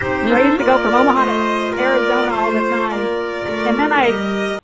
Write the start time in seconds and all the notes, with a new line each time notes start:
0.00 C4 D#4 G4 C5
0.28 A4
0.56 A#3 F4 A#4 D5
1.15 A3 C5 D#5
1.72 A#3 A#4 D5
2.30 A3 C5
2.88 A#3 A#4 D5
3.47 A3
4.02 G3 G4 D#5